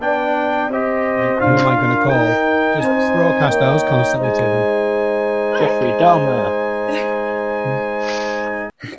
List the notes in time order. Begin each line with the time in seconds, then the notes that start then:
0.00 B3 D4 D5 G5
0.68 C4 G4 C5 D#5
1.38 D4 F4 F5
1.77 A#4
2.09 D#4 G5
2.79 C4 C5 G#5
3.47 A#3 C#5 G5
4.18 G#3 C5 G#5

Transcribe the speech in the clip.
and who am I going to call? Just Ghost. broadcast those constantly to them. Jeffrey Dahmer.